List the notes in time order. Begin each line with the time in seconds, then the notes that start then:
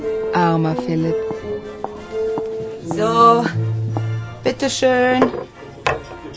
0.00 A3
0.69 B3
1.05 A3
1.42 G#3
2.10 A3
2.83 E3
3.52 A2